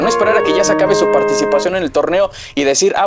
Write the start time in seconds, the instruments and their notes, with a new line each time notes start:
0.00 tuba A#3, trombone F4, horn A#4, trumpet C#5
0.23 tuba G#3
0.43 tuba G3, trombone D#4
0.63 tuba D#3
0.84 tuba G#3, horn G#4, trumpet C5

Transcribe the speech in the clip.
No esperar a que ya se acabe su participación en el torneo y decir, ah,